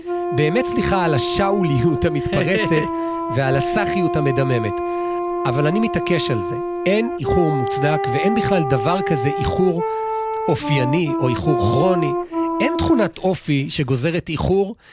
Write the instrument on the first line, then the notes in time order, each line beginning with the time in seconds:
saxophone
0.00 F4
2.54 E4
3.40 F4
7.20 G4
9.74 A4
10.57 D4
11.02 E4
11.40 F4
12.28 E4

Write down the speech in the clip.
באמת סליחה על השאוליות המתפרצת ועל הסאחיות המדממת. אבל אני מתעקש על זה. אין איחור מוצדק ואין בכלל דבר כזה איחור אופייני או איחור כרוני. אין תכונת אופי שגוזרת איחור